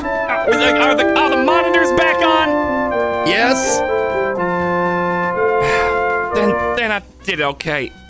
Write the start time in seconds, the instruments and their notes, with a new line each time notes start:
0.00 tuba C#4, trombone E4, horn E5, trumpet A5
0.27 trumpet G5
0.47 tuba D4, trombone A4, horn D5, trumpet F5
0.97 tuba E4, trombone G4, trumpet G5
1.23 horn C5
1.45 trombone F4, tuba F4, trumpet A5
2.17 tuba E4
2.43 tuba D4, horn D5
2.67 tuba C4
2.90 tuba A#3, trumpet G5
3.39 tuba C4, trombone E4, horn C5
3.64 tuba A#3, trombone D4
3.86 tuba A3, trombone E4
4.12 tuba G3
4.36 tuba F3, trombone F4, trumpet A5
5.34 tuba A3, trumpet F5
6.28 tuba A#3, horn A#4, trumpet D5